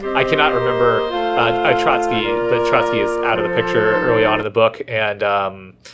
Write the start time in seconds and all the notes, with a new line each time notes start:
0.00 C4 G4 C5 D#5
0.58 A#3
1.08 A3 F4 F5
2.21 A#3 A#4 D5
3.32 F3 A4 C5
3.90 D#4